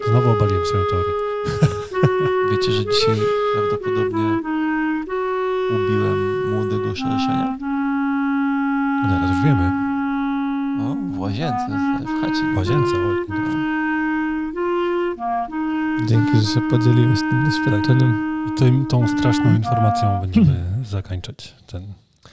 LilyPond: \new Staff \with { instrumentName = "clarinet" } { \time 4/4 \tempo 4 = 95 gis'2. fis'4~ | fis'8 gis'16 a'16 gis'4 fis'8 e'8 dis'4 | fis'2. c'4 | cis'1~ |
cis'2 b8 cis'8 dis'4 | f'4 dis'2 f'4 | ais8 dis'4 d'8 dis'2~ | dis'2 d'4 ais4 | }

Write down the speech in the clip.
Znowu obaliłem swoją teorię. Wiecie, że dzisiaj prawdopodobnie ubiłem młodego szerszenia? No teraz już wiemy. O, w łazience, w chacie W łazience, ładnie, dobrze. miałem. Dzięki, że się podzieliłeś tym doświadczeniem. I tym, tą straszną informacją będziemy zakończyć ten.